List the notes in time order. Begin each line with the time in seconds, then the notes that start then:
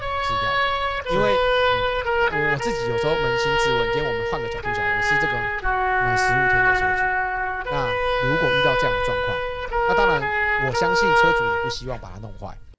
0.00 C#5
1.04 B4
2.04 A#4
2.30 G#4
2.59 A#4
4.63 G#4
5.62 F#4
7.65 B4
9.71 A#4
10.20 G#4
10.72 A#4